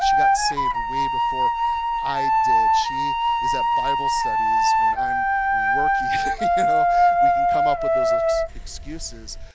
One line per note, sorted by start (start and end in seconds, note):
0.00 0.35 G5
0.35 0.53 G#5
0.55 0.73 B5
0.73 2.14 A#5
2.14 2.83 A5
2.83 4.23 A#5
4.23 4.94 A5
4.95 6.36 G5
6.38 7.77 F5
7.77 8.47 E5